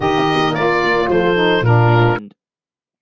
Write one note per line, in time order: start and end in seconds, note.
0.00 0.54 D#3
0.00 0.52 G4
0.00 1.09 A#4
0.00 0.54 D#5
0.54 1.08 A#3
0.54 1.35 F4
0.54 1.09 D5
1.08 1.61 F3
1.08 1.65 A4
1.08 1.64 C5
1.35 1.62 D#4
1.61 2.15 A#2
1.61 2.19 D4
1.61 2.19 F4
1.61 2.19 A#4